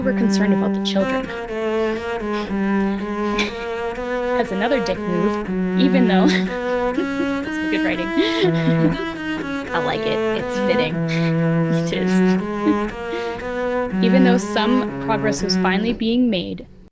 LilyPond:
\new Staff \with { instrumentName = "cello" } { \time 4/4 \tempo 4 = 121 g2 c'8 ais8 a4 | ais8 gis8 g4 gis4 ais4 | b4 ais4 gis4 fis4~ | fis4 b4 cis'4 dis'4 |
e'4 e4 e'8 dis'8 cis'8 b8 | a4 b4 e2 | fis4 gis4 ais4 b4 | fis4 gis4 cis4 fis4 | }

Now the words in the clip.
were concerned about the children. As another dick move, even though some good writing. Mm-hmm. I like it. It's mm-hmm. fitting. It is. even though some progress was finally being made,